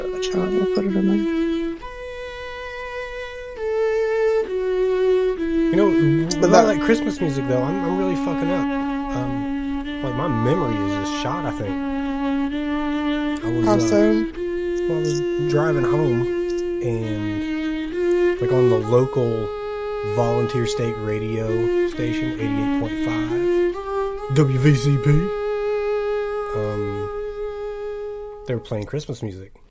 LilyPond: \new Staff \with { instrumentName = "viola" } { \time 4/4 \tempo 4 = 67 fis'4 e'4 b'2 | a'4 fis'4 e'4 d'4 | cis'2. d'4~ | d'4 cis'4 d'4 e'4 |
f'2. dis'4 | f'8 fis'8 gis'2. | f'8 dis'8 cis'8 dis'8 f'8 g'8 gis'4~ | gis'1 | }